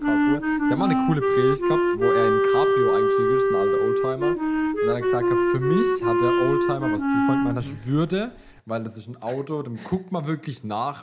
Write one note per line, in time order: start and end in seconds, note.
0.00 0.39 D4
0.39 0.58 D#4
0.58 0.75 D4
0.75 1.15 C4
1.18 1.58 G4
1.58 1.98 F4
1.98 4.17 G4
4.17 4.35 F4
4.35 4.74 D#4
4.74 4.94 G#4
4.99 5.18 F#4
5.18 5.58 F4
5.58 5.98 F#4
5.99 6.77 F4
6.77 6.96 D#4
6.96 7.56 C#4